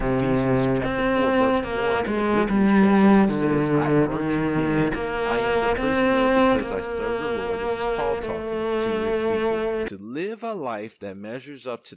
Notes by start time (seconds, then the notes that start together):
0.00 C3
0.83 C4
1.63 A#3
2.06 G#3
2.49 G3
3.28 D3
4.10 D#3
4.94 A#3
5.76 C4
6.60 A#3
8.22 A3